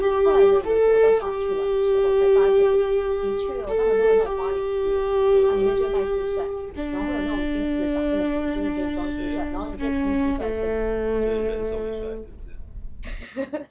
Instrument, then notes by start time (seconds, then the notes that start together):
viola
0.00 G4
0.65 A4
1.20 G4
3.68 A4
4.25 G4
6.76 D4
9.78 C#4
10.39 A3